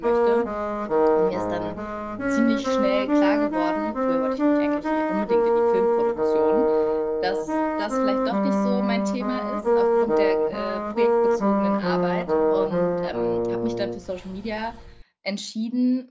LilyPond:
\new Staff \with { instrumentName = "bassoon" } { \time 4/4 \tempo 4 = 137 ais4 gis4 dis4 gis,4 | gis4 cis'4 c'4 d'4 | dis'4 c'4 d'4 dis'4 | ais2 dis2~ |
dis4 dis'4 c'4 g4~ | g4 gis4 ais4 dis4 | gis4 ais4 g4 f4 | dis4 f4 ais,2 | }